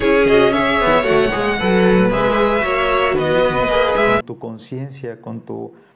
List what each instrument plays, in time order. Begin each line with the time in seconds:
0.00 cello C#4, viola E4, violin G#4 C#5
0.27 viola F#4, violin D#5
0.52 viola G#4, violin C#5 E5
0.80 cello B3
1.03 cello A3, viola F#4, violin F#5
1.31 cello G#3, viola G#4
1.59 cello F#3, viola A4, violin B4
2.10 cello G#3, viola G#4, violin E5
2.59 cello A#3, viola F#4, violin C#5
3.14 cello B3, violin B4 D#5
3.68 cello A#3, viola G#4
3.95 cello G#3, violin E5